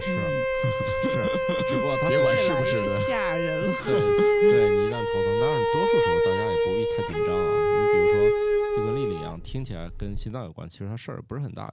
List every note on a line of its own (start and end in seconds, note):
0.00 3.82 C5
3.84 4.91 G#4
4.91 7.10 A#4
7.12 9.30 G#4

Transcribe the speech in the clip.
是、嗯是，只不过他别管是不是的吓人了。对对，你一旦头疼，当然多数时候大家也不必太紧张啊。你比如说，就跟丽丽一样，听起来跟心脏有关，其实它事儿不是很大。